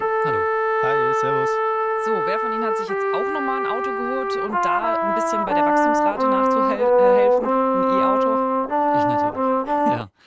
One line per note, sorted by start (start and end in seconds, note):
0.00 2.87 A4
2.87 4.49 G4
4.52 4.82 F4
4.82 5.47 E4
5.49 6.13 D4
6.16 6.77 C4
6.77 7.42 B3
7.44 8.68 C4
8.68 9.33 D4
9.33 9.65 C4
9.65 9.98 D4